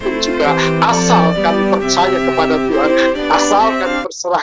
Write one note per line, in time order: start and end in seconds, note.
0.00 0.44 A3
0.00 1.35 C4
0.00 0.24 E4
0.00 0.88 C5
0.24 0.44 F4
0.44 0.90 E3
0.44 0.89 G4
0.89 1.35 F3
0.89 1.34 A4
0.89 1.79 D5
1.34 1.79 G3
1.34 1.80 B3
1.34 4.05 G4
1.79 2.70 C3
1.79 2.70 C4
1.79 2.71 E5
2.70 3.15 C4
2.70 3.14 E4
2.70 3.14 C5
3.14 3.61 B3
3.14 3.59 D4
3.14 3.60 D5
3.59 3.82 C4
3.59 4.05 C4
3.59 3.84 E5
3.84 4.05 D4
3.84 4.05 F5